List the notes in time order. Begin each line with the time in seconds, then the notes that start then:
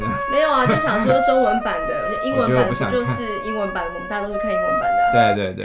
0.00 C#5
0.52 D#5
1.08 F5
1.33 F#5
1.59 D#5
2.66 C#5
4.30 D#5
4.81 F5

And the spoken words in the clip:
这样没有啊，就想说中文版的， 英文版不就是英文版？我们大家都是看英文版的啊。对对对。